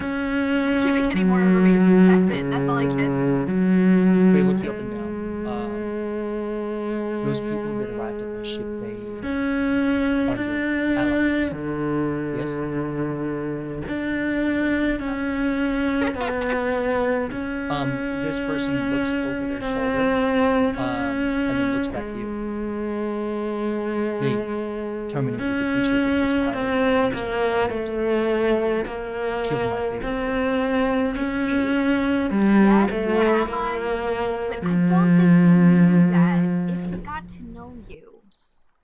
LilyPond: \new Staff \with { instrumentName = "cello" } { \time 4/4 \tempo 4 = 52 cis'4 fis4 cis4 fis4 | gis1 | cis'4 d'4 d2 | d'4 cis'4 b4 cis'4~ |
cis'4 c'4 cis'4 gis4~ | gis2 cis'4 c'8 ais8 | a4 ais4 c'4 cis'4 | g8 a8 ais4 f2 | }